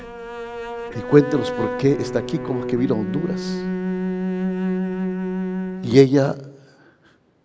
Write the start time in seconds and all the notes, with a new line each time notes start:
0.00 A#3
0.93 B3
1.86 B2
2.76 F#3